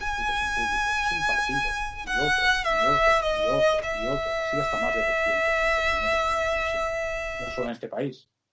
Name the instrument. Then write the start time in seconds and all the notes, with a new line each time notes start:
violin
0.00 G#5
2.06 F#5
2.64 E5
3.22 D#5
3.83 E5